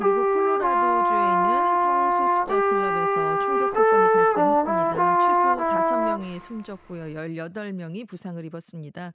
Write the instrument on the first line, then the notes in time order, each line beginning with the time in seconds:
trombone
0.00 G4
0.61 F4
2.49 G4
3.75 A4
4.36 D4
4.64 E4
4.97 F4
5.57 E4